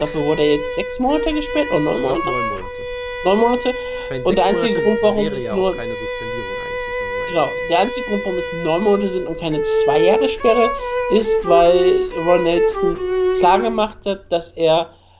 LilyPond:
\new Staff \with { instrumentName = "viola" } { \time 4/4 \tempo 4 = 139 b'2~ b'8 ais'8 b'4~ | b'4 cis''4 b'2~ | b'2 ais'2 | b'1~ |
b'1~ | b'2 a'2 | cis''4 b'4 a'8 g'8 fis'4 | b'4 a'8 g'8 fis'2 | }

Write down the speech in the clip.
Dafür wurde er jetzt sechs Monate gesperrt oder neun Monate? Neun Monate. Neun Monate. Ich meine, und der einzige Monate Grund, warum wäre ja nur keine Suspendierung eigentlich, wenn man mal Genau, der einzige Grund, warum es neun Monate sind und keine zwei Jahre Sperre, ist, weil Ron Nelson klar gemacht hat, dass er